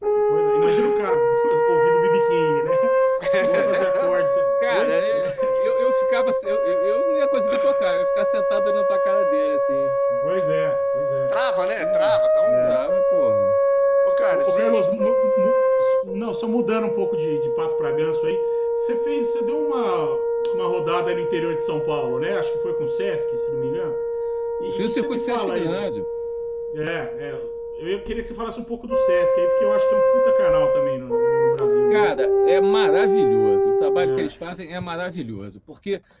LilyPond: \new Staff \with { instrumentName = "horn" } { \time 4/4 \tempo 4 = 56 gis'4 ais'4. c''8 cis''4~ | cis''4 c''4 cis''2~ | cis''2. dis''4 | cis''2 c''4 ais'4~ |
ais'1~ | ais'1~ | ais'2. c''4~ | c''4 ais'8 gis'8 g'2 | }